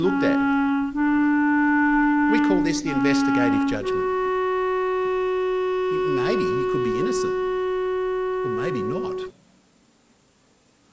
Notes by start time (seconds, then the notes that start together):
0.00 C#4
0.92 D4
2.82 C#4
3.80 F#4